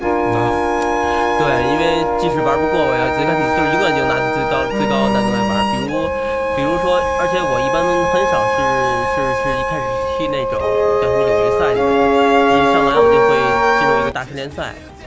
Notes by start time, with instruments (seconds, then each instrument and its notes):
0.00 bassoon D4, horn F4, saxophone A#4, violin G#5
2.33 bassoon D#4, horn D#4, violin G5
4.69 bassoon G3, violin A#5
5.85 bassoon G#3, saxophone C5, violin G#5
10.59 horn G#4, violin D#5
11.73 bassoon C#4, saxophone C#5, violin F5
12.93 bassoon A#3, horn A#4, violin G5